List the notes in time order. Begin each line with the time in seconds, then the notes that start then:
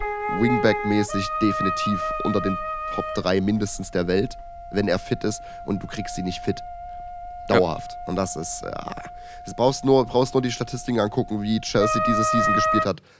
0.00 G#4
1.08 D#5
3.20 F5
11.78 D#5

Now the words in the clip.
Wingback-mäßig definitiv unter den Top 3 mindestens der Welt, wenn er fit ist und du kriegst sie nicht fit. Dauerhaft. Ja. Und das ist, ja. Du brauchst nur, brauchst nur die Statistiken angucken, wie Chelsea diese Season gespielt hat,